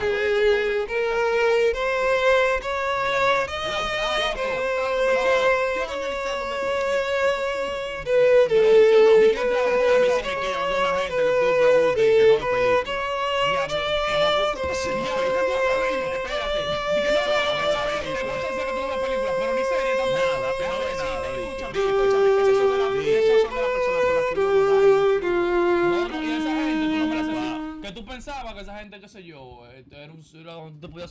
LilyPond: \new Staff \with { instrumentName = "violin" } { \time 4/4 \tempo 4 = 69 gis'4 ais'4 c''4 cis''4 | dis''4 c''4.~ c''16 cis''4~ cis''16~ | cis''4~ cis''16 b'8 a'4 b'4 cis''16~ | cis''8. b'4 a'8 b'8 cis''4 d''16~ |
d''8. c''2 d''4~ d''16~ | d''8. c''2.~ c''16~ | c''4 g'4. a'8 b'4 | g'4 f'4 dis'2 | }